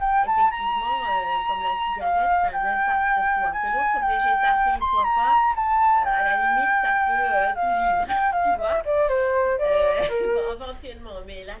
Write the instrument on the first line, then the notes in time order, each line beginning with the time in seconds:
flute
0.00 G5
0.26 A5
0.50 A#5
2.00 F5
2.52 G5
3.52 G#5
4.01 G5
4.80 C6
5.03 A#5
5.56 A5
6.04 G5
7.55 F5
8.08 G5
8.32 F5
8.58 E5
8.85 D5
9.08 C5
9.58 D5
10.09 A#4